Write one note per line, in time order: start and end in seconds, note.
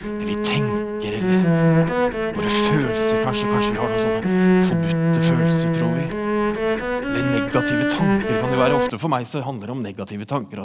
0.02 1.20 G#3
1.20 1.43 F#3
1.43 1.87 E3
1.87 2.11 B3
2.12 2.34 A3
2.34 2.81 G#3
2.82 3.27 A3
3.27 3.74 G#3
3.75 4.22 A3
4.23 4.68 F#3
4.68 6.09 E3
6.10 6.55 G#3
6.55 6.78 A3
6.79 7.02 B3
7.02 7.49 C#4
7.51 7.98 D4
7.98 8.21 G3
8.22 8.44 A3
8.44 8.90 B3